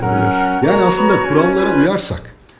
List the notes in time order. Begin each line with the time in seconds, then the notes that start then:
0.00 F#3 C#4 A#4 F#5
0.62 A#3 F#4 C#5 A#5
0.94 B3
1.24 C#4 G#5
1.57 F4 B4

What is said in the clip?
oluyor. Yani aslında kurallara uyarsak,